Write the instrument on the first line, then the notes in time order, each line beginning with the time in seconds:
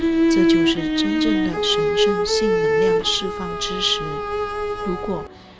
viola
0.00 E4
0.76 D#4
1.52 G#4
2.27 A4
3.03 G#4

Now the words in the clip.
这就是真正的神圣性能量释放之时。如果